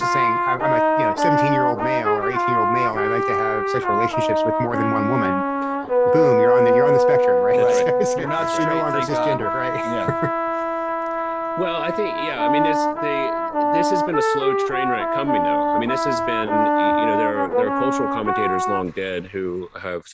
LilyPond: \new Staff \with { instrumentName = "trombone" } { \time 4/4 \tempo 4 = 102 f'4 dis'4 d'4 dis'8 gis'16 g'16 | f'4 g'4. f'8 dis'4 | cis'2 b2~ | b2 e'4. dis'8 |
e'1~ | e'4 d'4 e'4 d'4 | a'8 g'8 fis'8 e'8 d'4 e'4 | d'4. cis'16 b16 cis'4 fis'4 | }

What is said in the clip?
Just saying I- I'm a you know 17 year old male or 18 year old male, and I like to have sexual relationships with more than one woman. Boom, you're on the you're on the spectrum, right? Right. So- You're not you're no longer thank God. cisgender, right? yeah. Well, I think yeah. I mean, this the this has been a slow train wreck coming though. I mean, this has been you know there are there are cultural commentators long dead who have